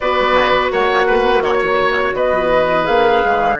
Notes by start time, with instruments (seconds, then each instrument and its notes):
0.00 bassoon B3, clarinet F#4, oboe B4, flute D5
0.71 bassoon A#3, oboe C#5, flute F#5
1.07 oboe B4
1.43 oboe C#5, flute C#5
2.14 bassoon B3, oboe B4, flute D#5
2.83 bassoon A#3, clarinet G#4, flute F5
3.24 bassoon G#3